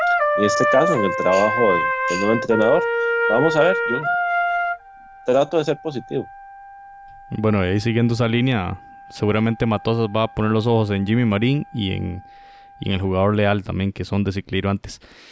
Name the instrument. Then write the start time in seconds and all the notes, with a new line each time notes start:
trumpet
0.00 F5
0.19 D5
0.96 C5
2.50 A#4
4.01 F5
4.77 G5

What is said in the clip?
en este caso, en el trabajo de, del nuevo entrenador. Vamos a ver, yo trato de ser positivo. Bueno, ahí siguiendo esa línea, seguramente Matosas va a poner los ojos en Jimmy Marín y en, y en el jugador leal también, que son desequilibrantes.